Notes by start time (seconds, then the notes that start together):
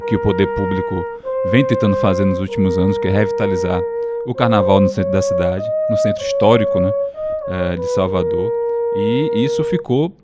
0.00 A#4
1.23 C5
2.47 A#4
4.34 C5
4.94 C#5
5.56 D#5
6.18 C#5
7.13 D#5
7.41 C#5
7.75 B4
8.04 A#4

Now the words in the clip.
que o poder público vem tentando fazer nos últimos anos, que é revitalizar o carnaval no centro da cidade, no centro histórico, né? é, de Salvador. E isso ficou,